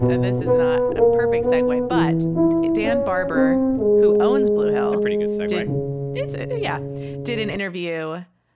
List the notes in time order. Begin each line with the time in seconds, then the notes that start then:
0.00 B2
0.46 B3
0.97 A#3
1.43 B3
1.90 E3
2.35 E4
2.83 C#4
3.34 C4
3.78 G#3
5.66 C#3